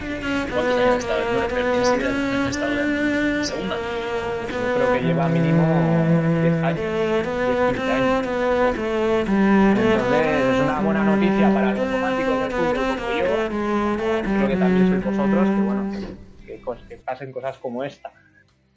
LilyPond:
\new Staff \with { instrumentName = "cello" } { \time 4/4 \tempo 4 = 120 d'8 cis'8 b4 ais4 b4 | cis'4 d'2 ais4~ | ais4 b4 e2~ | e4. a4 b4 c'8~ |
c'8 b4 a4 g4 a8 | b8 c'4 g2 c'8~ | c'4 b8 c'8 ais8 a8 gis4 | a8 g8 fis4 g2 | }